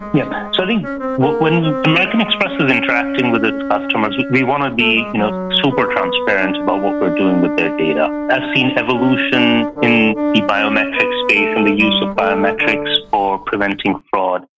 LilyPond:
\new Staff \with { instrumentName = "bassoon" } { \time 4/4 \tempo 4 = 148 gis2 cis'8 c'8 ais4 | c'4 gis4 cis'2~ | cis'2.~ cis'8. a16~ | a16 gis8 fis4~ fis16 b4.~ b16 d'16~ |
d'1~ | d'2 cis'4 d'4 | d4 d'4 cis'4 b4 | a4 g4 a4 d4 | }